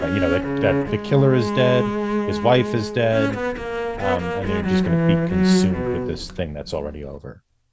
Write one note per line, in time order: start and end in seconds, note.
0.00 0.43 C#4
0.43 0.86 C#3
0.86 3.12 G#3
3.12 3.33 C#4
3.34 3.55 B3
3.57 4.00 A#3
4.01 4.19 B3
4.19 4.41 A#3
4.45 4.63 G#3
4.63 4.85 F#3
4.87 5.29 E3
5.29 5.71 F#3
5.71 6.15 B2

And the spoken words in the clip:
way. You know that that the killer is dead. His wife is dead. Um, and they're just gonna be consumed with this thing that's already over.